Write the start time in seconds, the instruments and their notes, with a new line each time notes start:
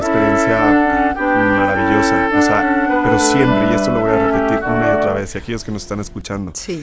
0.00 bassoon C#4, clarinet E4, oboe A4, flute E5
0.56 bassoon D4, clarinet D4, flute F#5
0.84 clarinet C#4
1.14 bassoon B3, clarinet D4, oboe G4, flute G5
1.73 bassoon C#4, clarinet E4, oboe A4
2.30 bassoon D4, clarinet D4, flute F#5
2.60 bassoon C#4
2.88 bassoon B3, oboe B4
3.17 bassoon A3
3.45 bassoon G3, flute E5
4.02 bassoon A3, clarinet C#4, oboe A4
4.32 oboe G4
4.60 bassoon D3, clarinet A3, oboe F#4, flute D5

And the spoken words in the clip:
experiencia maravillosa, o sea, pero siempre, y esto lo voy a repetir una y otra vez, y aquellos que nos están escuchando,